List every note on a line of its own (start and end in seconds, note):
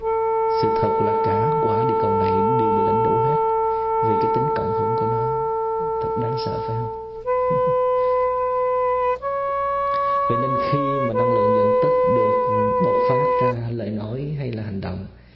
0.00 7.24 A4
7.24 9.18 B4
9.19 11.12 C#5
11.12 13.54 B4